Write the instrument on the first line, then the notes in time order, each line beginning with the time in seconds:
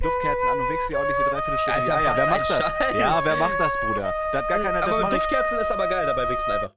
flute
0.01 B4
0.92 C#5
1.34 D#5
3.10 C#5
4.01 D#5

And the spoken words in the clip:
Duftkerzen an und wichst dir ordentlich eine Dreiviertelstunde die Alter, Eier. was Wer macht das? Scheiß. Ja, wer macht das, Bruder? Da hat gar keiner, das Aber mit mach ich. Duftkerzen ist aber geil dabei wichsen einfach.